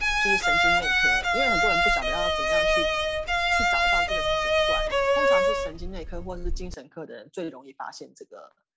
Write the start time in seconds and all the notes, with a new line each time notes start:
0.00 G#5
0.42 F5
0.82 F#5
1.23 F5
2.01 D#5
3.27 F5
4.07 D#5
4.90 C#5